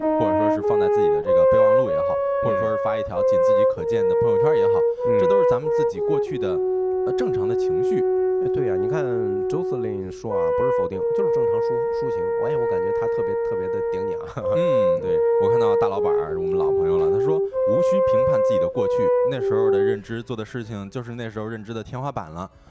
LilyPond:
\new Staff \with { instrumentName = "horn" } { \time 4/4 \tempo 4 = 96 dis'4 gis'4 c''4 cis''4~ | cis''4 c''4 ais'2 | b'4 ais'8 gis'8 fis'2~ | fis'1~ |
fis'8 b'4 ais'2~ ais'8~ | ais'2. c''4 | ais'4. gis'8 g'2 | c''2 b'4 g'4 | }